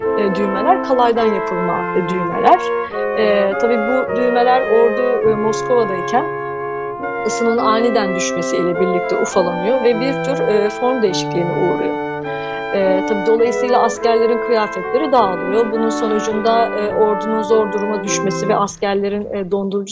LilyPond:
<<
  \new Staff \with { instrumentName = "trumpet" } { \time 4/4 \tempo 4 = 103 a'2 c''2 | cis''4 dis''4 f''4 dis''4~ | dis''4 cis''2. | f''4 e''2 f''4 |
g''2. fis''4~ | fis''4 g''4 fis''4 e''8 d''8 | c''2 b'4 a'4 | b'4 a'4 b'4 c''4 | }
  \new Staff \with { instrumentName = "horn" } { \time 4/4 e'2 a'2 | ais'4 c''4 cis''2 | c''4 gis'2. | ais'4 c''2. |
d''8 c''8 b'4 a'2~ | a'2. b'4 | a'2 d'2~ | d'2 g'2 | }
  \new Staff \with { instrumentName = "trombone" } { \time 4/4 c'2 e'4 f'4~ | f'4 fis'4 gis'4 ais'4 | gis'8 fis'8 f'2.~ | f'4 g'2 f'8 e'8 |
d'4 e'2 d'4~ | d'4 e'4 d'4 b4 | e'4. fis'8 g'4 fis'4 | g'4 d'2 c'4 | }
  \new Staff \with { instrumentName = "tuba" } { \time 4/4 a8 b8 c'4 a4 f4 | ais4 gis8 fis8 cis'4 fis4 | gis4 cis2. | cis'4 c'2 a4 |
b4 e4 a4 d4 | d'4 cis'4 d'4 gis4 | a2 b8 c'8 d'4 | g4 fis4 g4 e4 | }
>>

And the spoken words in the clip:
e, düğmeler kalaydan yapılma e, düğmeler. E, tabii bu düğmeler ordu e, Moskova'dayken ısının aniden düşmesiyle birlikte ufalanıyor ve bir tür e, form değişikliğine uğruyor. E, tabii dolayısıyla askerlerin kıyafetleri dağılıyor. Bunun sonucunda e, ordunun zor duruma düşmesi ve askerlerin e, dondurucu